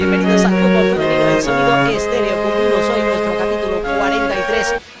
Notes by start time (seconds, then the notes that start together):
0.00 F#3 C#4 F#4 A#4
0.23 G#4 D#5
0.46 F#4 A#4 C#5
0.95 D#3 C5 D#5
1.42 C#3 G#4 C#5 F5
1.91 G#3 C5 D#5
3.82 C#4 C#5 F5
4.30 A#3 A#4 G5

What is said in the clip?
Bienvenidos, al fútbol femenino en sonido estéreo. Cumplimos hoy nuestro capítulo 43